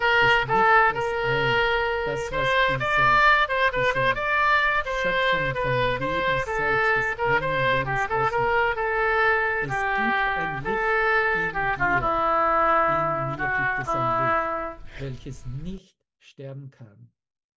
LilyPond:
\new Staff \with { instrumentName = "oboe" } { \time 4/4 \tempo 4 = 130 ais'4 a'4 ais'2~ | ais'4 c''4 d''4. c''8 | b'8 c''8 d''4. c''4. | b'4 c''4 a'4. ais'8 |
c''4 g'8 a'8 ais'4 a'4~ | a'4 g'2 a'4~ | a'4 g'8 f'8 e'2~ | e'4 fis'4 e'2 | }